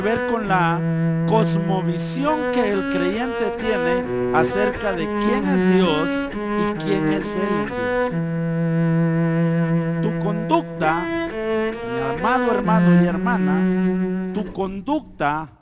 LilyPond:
\new Staff \with { instrumentName = "cello" } { \time 4/4 \tempo 4 = 133 b4 e2.~ | e4 b4 cis'4 ais4 | b4 b,4 b8 ais8 gis4 | fis4 cis'4 gis4 dis4 |
gis4 b4 e2~ | e1 | e'4 a4 ais4 b4 | f4 fis2. | }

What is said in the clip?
ver con la cosmovisión que el creyente tiene acerca de quién es Dios y quién es Él en Dios. Tu conducta, mi amado hermano y hermana, tu conducta